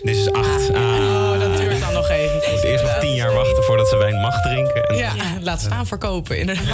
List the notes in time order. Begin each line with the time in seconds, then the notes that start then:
0.00 G4
1.86 D5
3.21 C5
4.12 F5
4.56 D5